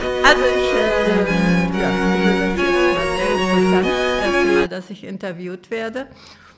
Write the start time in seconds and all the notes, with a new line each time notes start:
0.00 B3 F#4 B4 D#5
0.64 A#3
0.87 G#3 G#4
1.05 F#3
1.25 F3 C#4 G#5
1.70 F#3 A#4 F#5
2.54 C#4 F4 C#5 G#5
2.73 B3
2.97 A#3 F#4 A#5
3.17 G#3 B4
3.37 F#3 C#5
3.60 A#4
3.81 B3 D#5 G#5
4.23 C#4 F4 C#5
4.46 G#4